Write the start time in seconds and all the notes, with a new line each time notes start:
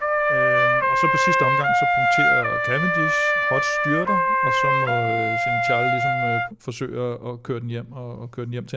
0.00 D5
0.81 C5
1.63 F5
2.43 D5
4.06 C5
4.86 F5